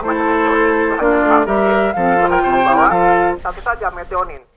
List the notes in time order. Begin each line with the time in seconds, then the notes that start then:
0.00 A3 E4 C5
0.06 A4
0.98 A#3 D4 F4 D5
1.22 A3
1.45 G3 G4 A#4 E5
1.93 F3 C4 A4 F5
2.16 F4
2.29 A#4 G5
2.43 C3 C5
2.68 E4
2.76 A#4
2.88 F3 F4 A4 F5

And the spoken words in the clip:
namanya metionin, itu hanya AUG, itu hanya membawa satu saja metionin.